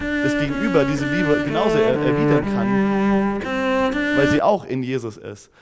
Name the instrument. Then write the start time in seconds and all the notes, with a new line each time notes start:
cello
0.00 D4
0.49 C#4
0.98 D4
1.49 A3
1.94 D3
2.42 G3
3.44 C4
3.93 D4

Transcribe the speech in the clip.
das Gegenüber diese Liebe genauso erwidern kann, weil sie auch in Jesus ist.